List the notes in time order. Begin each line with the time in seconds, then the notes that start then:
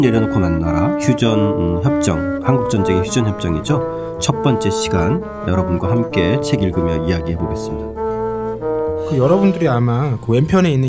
0.00 C#4
0.62 D4
1.21 D3
1.83 D4
2.10 C#4
2.42 B3
2.76 A3
3.05 G#3
3.65 E3
4.31 A3
5.19 G#3
5.51 F#3
5.80 E3
6.09 D3
6.70 E3
7.34 A2
7.94 A3
8.59 D#3
9.19 E3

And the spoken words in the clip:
내려놓고 만나라 휴전 음, 협정 한국 전쟁의 휴전 협정이죠. 첫 번째 시간 여러분과 함께 책 읽으며 이야기해 보겠습니다. 그 여러분들이 아마 그 왼편에 있는